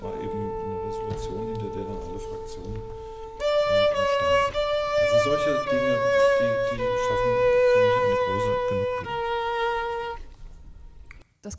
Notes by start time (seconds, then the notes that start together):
0.00 A4
3.40 D5
3.94 C#5
4.53 D5
5.66 C#5
6.77 B4
9.03 A#4